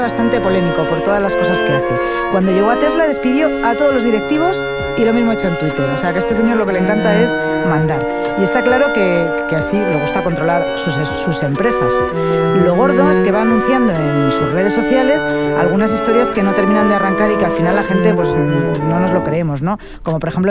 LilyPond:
<<
  \new Staff \with { instrumentName = "oboe" } { \time 4/4 \tempo 4 = 99 ais'2 c''4 cis''4 | dis''4 f''2.~ | f''2. fis''4~ | fis''4 f''2. |
g''4 fis''2 d''4 | e''4 cis''4 d''4 e''4 | fis''2 e''4 d''4~ | d''4 c''4 b'4 a'4 | }
  \new Staff \with { instrumentName = "horn" } { \time 4/4 f'2 c''4. ais'8 | gis'1~ | gis'2 ais'2~ | ais'1 |
b'4 cis''2 b'4~ | b'4 ais'4 b'4 a'4~ | a'2~ a'8 g'8 fis'4 | b'4. a'4 gis'8 e'4 | }
  \new Staff \with { instrumentName = "horn" } { \time 4/4 cis'2 f'2 | dis'4 cis'2.~ | cis'2. dis'4~ | dis'4 d'2.~ |
d'4 cis'2 fis'4 | g'4 fis'2 e'4 | d'2 cis'4 d'4 | e'4. f'4 e'16 d'16 cis'4 | }
  \new Staff \with { instrumentName = "cello" } { \time 4/4 ais,4 ais4 a4 ais4 | c'4 cis'2 cis4~ | cis4 cis'8 c'8 ais8 gis8 fis8 f8 | dis4 ais2. |
b4 ais2 b4 | e4 fis4 b4 cis'4 | d'4 d4 a4 b8 a8 | gis4 a8 f8 d8 e8 a,4 | }
>>